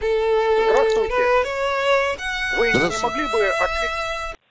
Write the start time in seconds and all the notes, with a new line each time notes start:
0.01 A4
1.09 B4
1.44 C#5
2.18 F#5
2.89 E5